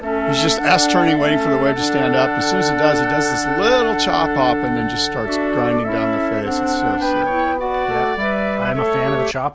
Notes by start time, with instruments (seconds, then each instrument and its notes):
0.00 bassoon A3, clarinet C#4, oboe A4, flute E5
0.57 clarinet D4, bassoon D4, flute F#5
1.16 bassoon A3, clarinet C#4, flute E5
1.74 bassoon D3, clarinet D4, flute F#5
5.23 bassoon D4, clarinet F#4, flute E5
5.56 flute D5
5.83 bassoon C#4, clarinet E4, flute E5
6.42 bassoon C4, clarinet D4, flute F#5
6.99 bassoon B3, oboe B4, flute G5
7.25 clarinet E4, oboe C#5
7.57 clarinet F#4, oboe D5, flute F#5
7.88 bassoon A3
8.16 bassoon G3, clarinet B4, flute E5
8.59 oboe B4
8.74 bassoon A3, clarinet A4, oboe C#5
9.03 clarinet G4